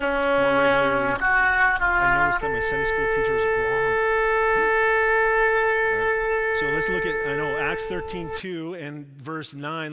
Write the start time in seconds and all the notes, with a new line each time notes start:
0.00 C#4
1.19 F#4
1.79 F4
2.41 A4